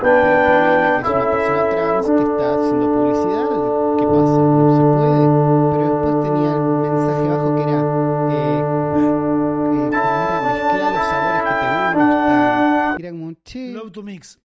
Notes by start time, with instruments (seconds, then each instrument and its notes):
0.00 tuba B3, trombone D4, horn B4, trumpet G5
1.02 tuba C#4, trombone E4, horn A4, trumpet E5
2.04 tuba D4, trombone D4, trumpet F#5
4.08 tuba D3
8.92 tuba D4
9.91 tuba C#4, trombone E4, trumpet A5
10.42 trombone D4
10.95 trombone E4
11.44 trumpet G5
11.92 tuba D4, trombone D4, trumpet F#5